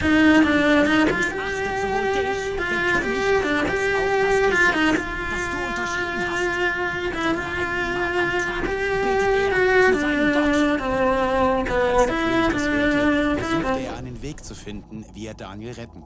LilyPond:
\new Staff \with { instrumentName = "cello" } { \time 4/4 \tempo 4 = 139 dis'4 d'4 dis'8 f'8 g'4~ | g'2 f'4 g'4 | d'8 g'2 f'8 dis'8 f'8~ | f'1~ |
f'8 e'8 f'2. | g'2 fis'4 d'4~ | d'4 c'2 b4 | e'4 d'2 e'8 c'8 | }